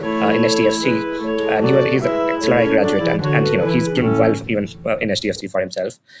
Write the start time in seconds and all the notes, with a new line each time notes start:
0.00 A3 E4 A4 C#5
0.80 G#3 B4
1.19 A3 A4 C#5
1.38 G#3
1.59 F#3 F#4 D5
1.99 G#3 E4 B4 E5
2.40 A3 A4 C#5
2.60 C#4
2.80 F#3 D4 D5
2.97 E3 E4 G#4
3.20 D3 F#4 A4 C#5
3.41 B4
3.60 E3 E4
3.83 G#4
3.92 D4
3.99 A2 C#4 E4 A4